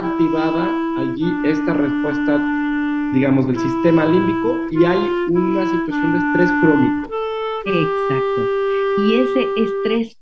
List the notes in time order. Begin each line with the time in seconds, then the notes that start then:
0.00 E4
1.18 D4
3.53 E4
4.72 F4
5.32 E4
5.88 D4
7.08 A4
7.64 G4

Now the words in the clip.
activada allí esta respuesta, digamos, del sistema límbico y hay una situación de estrés crónico. Exacto. Y ese estrés